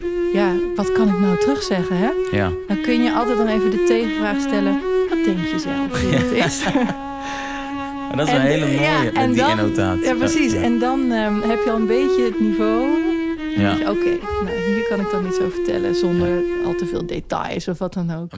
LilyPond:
\new Staff \with { instrumentName = "viola" } { \time 4/4 \tempo 4 = 112 f'4. fis'8 gis'4 fis'4~ | fis'4 dis'4 gis'8 fis'8 f'8 dis'8 | cis'4 fis'8 e'8 dis'8 cis'8 b4 | cis'1 |
dis'4 e'2.~ | e'4 gis'4 fis'4 e'4~ | e'4 dis'4 f'8 gis'8 ais'4 | gis'8 fis'8 f'2. | }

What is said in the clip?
ja, wat kan ik nou terugzeggen, hè? ja. Dan kun je altijd dan even de tegenvraag stellen... wat denk je zelf hoe dat is? Maar dat is En- een hele mooie ja, met en die dan- annotatie. Ja, precies. Ja, En dan ehm, heb je al een beetje het niveau... Ja. oké, nou, hier kan ik dan niet zo vertellen... zonder al te veel details of wat dan ook.